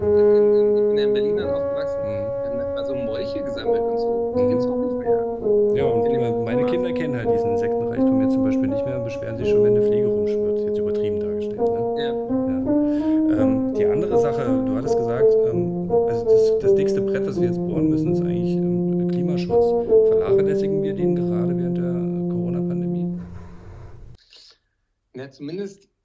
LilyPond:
\new Staff \with { instrumentName = "tuba" } { \time 4/4 \tempo 4 = 83 gis2 cis'2~ | cis'4 ais4 b4 ais8 gis8 | ais4 b4 ais4 c'4 | cis'4 gis2. |
ais4 c'8 d'8 dis'8 c'8 gis8 ais8 | c'8 ais8 a8 f8 ais8 a8 g4 | f8 dis8 f2 ais8 a8 | g4 f2. | }